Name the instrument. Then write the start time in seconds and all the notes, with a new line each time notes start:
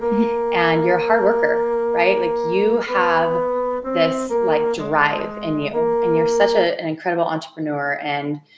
bassoon
0.00 A#3
2.86 B3
3.83 C4
4.29 A#3
4.77 G#3
5.72 A#3